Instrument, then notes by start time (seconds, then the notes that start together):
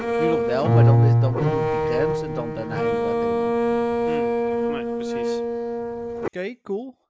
double bass
0.00 A#3
0.65 A#2
1.40 D#3
2.75 A#3